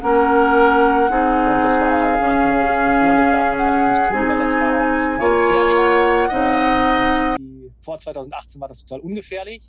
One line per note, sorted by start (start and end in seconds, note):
0.00 1.09 A#3
0.00 1.09 C#4
0.00 1.10 A#4
0.00 1.91 F#5
1.09 2.18 C4
1.09 2.18 D#4
1.09 5.19 G#4
1.91 3.54 F5
2.18 4.09 C#4
2.18 4.10 C#4
3.57 4.10 F#5
4.10 5.20 C4
4.10 5.19 D#4
4.10 5.74 G#5
5.19 6.29 A#3
5.19 6.28 F4
5.19 6.28 C#5
5.75 7.37 F#5
6.28 7.37 C4
6.28 7.37 D#4
6.28 7.37 D#5